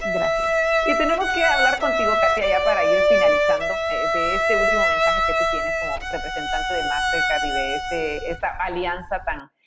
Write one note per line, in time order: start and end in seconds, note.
0.00 1.19 E5
1.19 1.79 F#5
1.80 2.40 E5
2.42 3.59 D5
3.59 5.99 E5
6.00 8.40 F#5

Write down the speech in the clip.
Gracias. Y tenemos que hablar contigo, Katia, ya para ir finalizando eh, de este último mensaje que tú tienes como representante de Mastercard y de este, esta alianza tan,